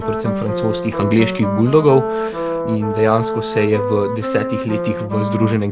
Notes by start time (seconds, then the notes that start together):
0.00 A3
0.23 G3
0.45 F3
0.90 E3
1.17 F#3
1.41 G3
1.64 G#3
1.86 A3
2.31 E3
2.80 A3
3.71 B3
4.20 C4
4.67 F3
5.08 G3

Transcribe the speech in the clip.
predvsem francoskih, angliških buldogov. In dejansko se je v desetih letih v Združenem